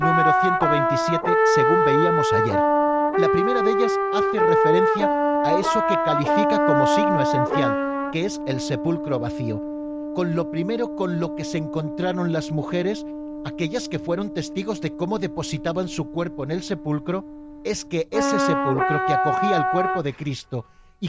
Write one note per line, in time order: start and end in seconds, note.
0.00 0.61 F#4
0.61 1.24 E4
1.26 2.50 A4
2.50 3.13 D4
3.13 4.36 G4
4.36 4.99 A4
4.99 5.61 D4
5.64 6.25 E4
6.25 7.50 D4
7.51 8.13 C#4
8.13 18.13 D4
18.13 18.75 C#4
18.78 20.03 F#4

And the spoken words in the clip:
número 127 según veíamos ayer. La primera de ellas hace referencia a eso que califica como signo esencial, que es el sepulcro vacío. Con lo primero con lo que se encontraron las mujeres, aquellas que fueron testigos de cómo depositaban su cuerpo en el sepulcro, es que ese sepulcro que acogía el cuerpo de Cristo y